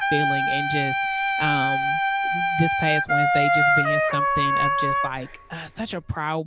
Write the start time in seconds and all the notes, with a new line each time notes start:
0.00 G5
3.08 F5
3.84 D#5
4.10 C#5